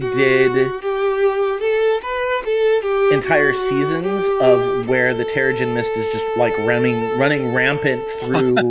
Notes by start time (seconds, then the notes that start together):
0.00 F#4
0.81 G4
1.60 A4
2.02 B4
2.45 A4
2.82 G4
3.23 F#4
4.02 G4
4.87 A4